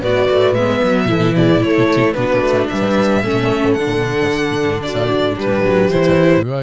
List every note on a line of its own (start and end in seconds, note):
0.00 0.28 B3
0.00 0.56 F#4
0.00 1.07 B4
0.00 0.54 D5
0.29 0.54 A3
0.54 0.81 G#3
0.54 1.07 B3
0.54 1.34 E5
0.83 1.09 F#3
1.07 1.61 E3
1.07 2.14 E4
1.07 1.35 A4
1.35 1.62 G#4
1.35 1.62 D5
1.61 2.14 A3
1.61 2.15 A4
1.61 2.13 C#5
2.13 2.40 B3
2.13 3.22 D4
2.13 2.70 F#4
2.13 2.67 B4
2.40 2.67 A3
2.68 3.23 G3
2.68 3.22 B4
2.68 3.73 E5
3.22 3.76 A3
3.22 3.77 C#4
3.22 4.83 A4
3.73 5.37 D3
3.73 4.80 F#5
3.79 5.92 D4
4.82 5.35 F#4
4.82 5.35 D5
5.35 5.63 G3
5.35 6.43 G4
5.35 5.90 B4
5.63 5.89 F#3
5.89 6.42 E3
5.89 6.43 E4
5.89 6.43 C5